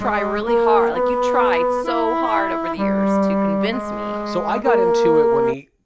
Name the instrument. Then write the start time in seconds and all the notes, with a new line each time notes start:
bassoon
0.00 G#3
0.46 A#3
0.93 B3
1.84 E4
2.77 G3
3.70 G#3
4.63 A#3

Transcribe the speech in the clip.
try really hard. Like you tried so hard over the years to convince me. So I got into it when he,